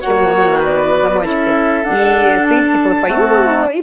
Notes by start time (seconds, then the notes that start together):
0.00 A#3 F#4 C#5 F#5
0.59 B3 B4 D5
1.22 C#4 E4 A4 E5
1.83 D4 F#5
2.43 A5
3.06 A3 C4 F#4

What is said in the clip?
чему, ну, на, на замочке. И ты, типа, поюзал его и